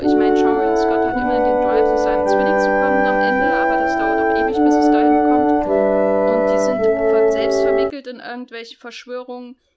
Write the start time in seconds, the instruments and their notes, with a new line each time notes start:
0.00 tuba D4, horn F#4 A4, flute F#5
0.53 tuba C#4, horn E4
1.12 tuba B3, horn D4 B4
1.70 tuba A3
2.24 tuba G3, flute G5
3.40 tuba C#4, horn E4
3.96 horn A4
4.51 horn D4, tuba D4, flute F#5
5.65 tuba G3, horn B4, flute E5
6.78 tuba A3, horn C#4 A4
7.36 horn G4